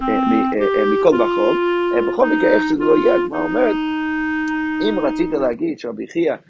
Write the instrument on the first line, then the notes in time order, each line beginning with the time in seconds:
clarinet
0.00 C4
0.57 G4
1.09 F4
2.19 D#4
2.77 F4
3.30 D#4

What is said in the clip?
מכל וכל. בכל מקרה, איך שזה לא יהיה, הגמרא אומרת, אם רצית להגיד שרבי חייא